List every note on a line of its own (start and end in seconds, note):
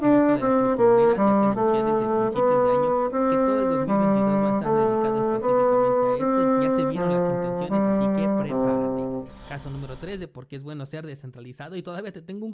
0.00 0.38 D4
0.40 0.77 C4
0.77 1.15 A#3
1.16 1.54 G3
1.54 2.31 A3
2.33 3.10 B3
3.11 3.86 C4
3.86 4.63 G3
4.63 5.40 A3
5.41 6.17 B3
6.18 6.94 C4
6.94 7.69 F3
7.69 8.45 G3
8.47 9.24 C3